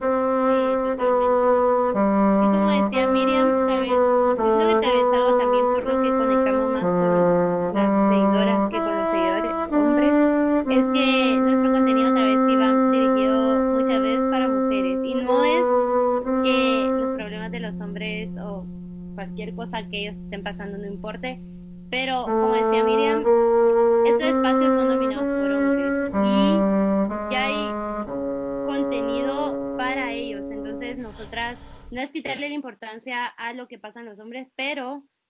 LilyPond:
\new Staff \with { instrumentName = "bassoon" } { \time 4/4 \tempo 4 = 62 c'4 b4 g4 c'4 | b8 a8 b4 c'4 f4 | g4 e'4 d'4 c'4~ | c'2.~ c'8. b16~ |
b8. c'4 f2~ f16~ | f2. a4 | ais4 c'4 cis'4 g4 | gis4 cis2. | }